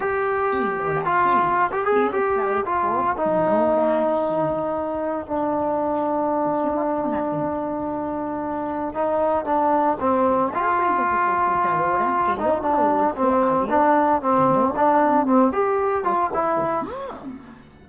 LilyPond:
\new Staff \with { instrumentName = "trombone" } { \time 4/4 \tempo 4 = 114 g'2 f'4~ f'16 g'16 gis'8 | g'4 f'4 dis'2~ | dis'2 d'2~ | d'1~ |
d'4 dis'4 d'4 c'4 | f'2.~ f'8 dis'8 | d'4 c'4 d'4 c'4 | d'4 c'8 g'4 f'8 e'4 | }